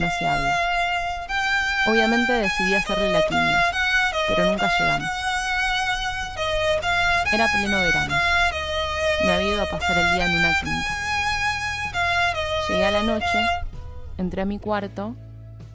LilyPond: \new Staff \with { instrumentName = "violin" } { \time 4/4 \tempo 4 = 141 f''2. g''4~ | g''4.~ g''16 gis''4 dis''4 f''16~ | f''8. fis''4 dis''4 f''4 fis''16~ | fis''2. dis''4 |
f''4 gis''4 fis''4 f''4 | dis''2. f''4 | g''4 gis''2. | f''4 dis''2 f''4 | }